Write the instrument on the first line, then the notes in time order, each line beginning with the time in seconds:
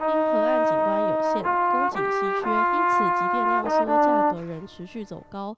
trombone
0.00 D#4
1.43 F4
1.95 G4
2.43 F4
3.66 D#4
3.87 D4